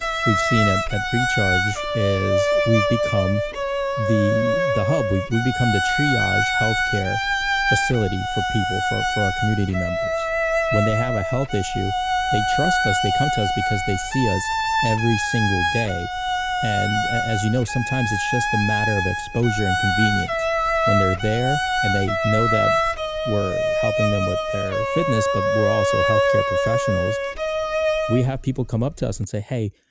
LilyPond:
\new Staff \with { instrumentName = "violin" } { \time 4/4 \tempo 4 = 68 e''4 fis''4 d''2 | cis''2 fis''2 | g''4 fis''2 e''4~ | e''4 fis''2. |
a''4 gis''4 fis''2 | gis''2 fis''4 e''4 | fis''4 e''4 dis''2 | cis''2. dis''4 | }